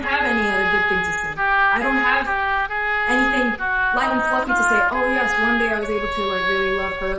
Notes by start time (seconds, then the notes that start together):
0.02 G#4
1.36 G4
1.80 G#4
2.25 G4
2.68 G#4
3.58 F#4
4.01 D#4
4.47 F4
4.92 G#4
5.81 C#5